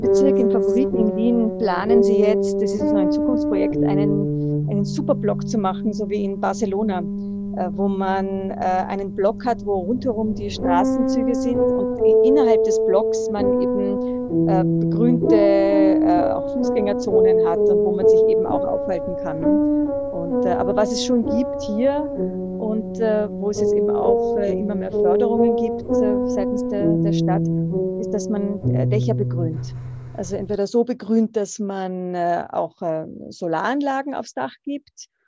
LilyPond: \new Staff \with { instrumentName = "tuba" } { \time 4/4 \tempo 4 = 65 g4 fis4 g4 d'4 | d4 g2.~ | g2.~ g8 c'8~ | c'8 b8 a4. b4 e8~ |
e8 e'8 dis'8 cis'8 b8 a8 gis8 a8 | cis'4 d'8 cis'8 b4 cis'4 | fis4. gis8 ais8 fis8 gis8 ais8 | b4 e4 fis4 b,4 | }